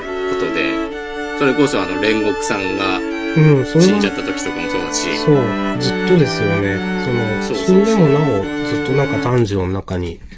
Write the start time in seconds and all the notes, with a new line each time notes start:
0.00 C#4 F#4 A4 E5
0.48 E4
0.89 D4 F#5
1.78 A5
2.68 C#4 E4
3.10 G5
3.54 D4 F#5
4.00 C#4
4.43 B3 B4
4.88 A3
5.33 G3 E5
5.76 F#3 A4 F#5
6.19 E3 G4 G5
6.62 F#3 A4 F#5
7.09 G3
7.51 A3 C#4 E5
8.41 D3 D4 F#5
8.87 C#4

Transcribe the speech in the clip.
ことで、それこそあの、煉獄さんがうん、それ死んじゃっは、た時とかもそうだし、そう、ずっとですよね。その、そうそうそう死んでもなお、ずっとなんか炭治郎の中に